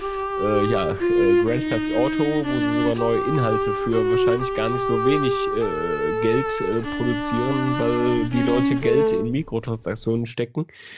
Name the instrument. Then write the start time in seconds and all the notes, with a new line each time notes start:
viola
0.00 G4
1.00 F4
1.46 D#4
2.43 D4
2.96 G4
3.92 F#4
4.38 G4
5.60 A4
6.84 D4
8.31 C#4
8.82 A3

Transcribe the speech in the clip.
Äh, ja, äh, Grand Theft Auto, wo sie sogar neue Inhalte für wahrscheinlich gar nicht so wenig äh, Geld äh, produzieren, weil die Leute Geld in Mikrotransaktionen stecken,